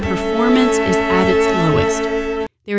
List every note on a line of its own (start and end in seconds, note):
0.00 2.47 A3
0.00 2.47 C#4
0.00 2.47 A4
0.00 2.47 E5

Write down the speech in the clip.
performance is at its lowest. There